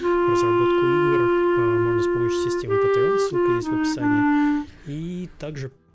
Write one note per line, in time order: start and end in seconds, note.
0.00 2.64 F4
2.66 3.31 G4
3.31 3.61 F4
3.61 3.94 D#4
3.98 4.64 D4